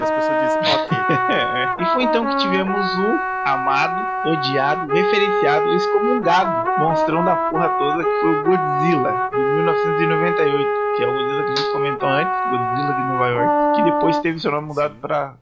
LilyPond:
\new Staff \with { instrumentName = "trombone" } { \time 4/4 \tempo 4 = 135 dis'2 fis'2 | e'8 dis'8 cis'4 fis'2~ | fis'2. gis'4~ | gis'2 fis'8 e'8 fis'8 dis'8 |
e'4 fis'4 gis'4 fis'4~ | fis'4 gis'2.~ | gis'2. fis'4~ | fis'2 d'2 | }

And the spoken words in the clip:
E as pessoas dizem, ok. É. E foi então que tivemos o amado, odiado, referenciado, excomungado monstrão da porra toda que foi o Godzilla de 1998, que é o Godzilla que a gente comentou antes, Godzilla de Nova York, que depois teve seu nome mudado pra,